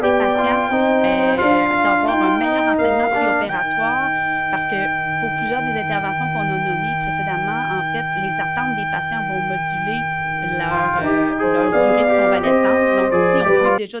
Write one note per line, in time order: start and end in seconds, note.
0.00 0.69 B3
0.00 0.36 G4
0.00 0.69 D5
0.00 1.37 G5
0.37 0.71 F4
0.69 1.38 C4
0.69 1.37 D#4
0.69 1.72 C5
1.37 2.09 D4
1.37 2.40 F4
1.37 2.06 F5
1.72 11.37 A#4
2.07 2.78 D#4
2.07 2.76 G5
2.41 3.09 D#4
2.78 3.45 A#3
2.78 3.47 F5
3.14 3.46 D4
3.45 11.02 D#3
3.45 10.69 D#4
3.45 11.71 G5
10.69 11.03 F4
11.02 11.71 D#4
11.02 11.38 G4
11.38 12.07 G#4
11.38 11.72 C5
11.71 12.41 B3
11.71 12.41 D5
11.71 12.40 F5
12.07 13.11 G4
12.42 13.11 C4
12.42 13.47 C5
12.42 13.10 D#5
13.10 13.45 F3
13.10 13.43 G#4
13.10 13.78 D5
13.43 13.78 G3
13.43 13.60 G4
13.43 13.78 B4
13.64 13.78 F4